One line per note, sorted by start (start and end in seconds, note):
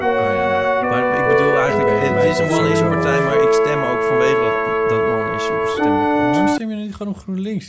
0.00 0.81 A#3
0.00 1.64 F#4
0.00 0.84 C#5
0.00 0.83 F#5
0.81 1.22 B3
0.81 2.49 B4
0.81 1.65 D5
1.24 1.66 A3
1.65 2.07 G#3
1.65 2.48 B3
1.65 2.90 E5
2.07 2.46 F#3
2.46 3.28 E3
2.46 5.77 E4
2.46 2.92 A4
2.90 3.32 G#4
2.90 3.31 D5
3.28 5.75 A3
3.28 6.58 A4
3.28 5.76 C#5
5.76 6.58 D4
5.76 6.58 F#5